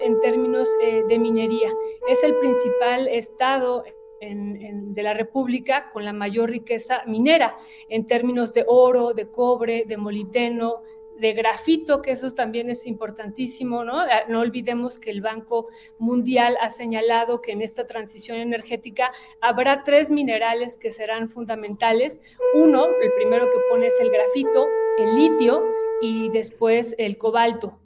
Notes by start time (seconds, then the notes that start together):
0.00 A4
2.01 B4
3.02 A4
22.39 B4
24.43 A4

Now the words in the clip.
en términos eh, de minería. Es el principal estado de la República con la mayor riqueza minera en términos de oro, de cobre, de molibdeno, de grafito, que eso también es importantísimo, ¿no? Ah, no olvidemos que el Banco Mundial ha señalado que en esta transición energética habrá tres minerales que serán fundamentales. Uno, el primero que pone es el grafito, el litio y después el cobalto.